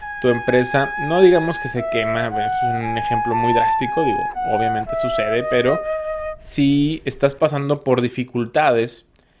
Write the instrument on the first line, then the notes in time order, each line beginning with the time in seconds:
flute
0.00 G#5
1.76 E5
2.28 F#5
2.79 G#5
3.30 A5
3.81 G#5
4.33 F#5
4.86 E5
5.36 D#5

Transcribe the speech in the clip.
tu empresa, no digamos que se quema, es un ejemplo muy drástico, digo, obviamente sucede, pero si estás pasando por dificultades